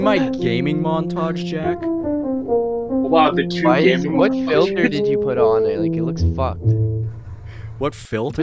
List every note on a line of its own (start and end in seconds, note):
0.00 0.38 C4
0.38 1.62 F3
1.63 1.81 F4
1.81 2.02 E4
2.03 2.23 D4
2.23 2.44 C4
2.48 2.89 A#3
2.89 3.30 C4
3.30 4.11 F3
4.11 4.52 C4
4.52 4.93 G3
4.93 5.35 G#3
5.35 5.75 A3
5.75 6.17 E3
6.17 6.59 E2
6.64 7.05 A2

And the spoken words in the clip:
my gaming montage, Jack? Wow, the two Why is, gaming. what filter did you put on it? Like it looks fucked. What filter?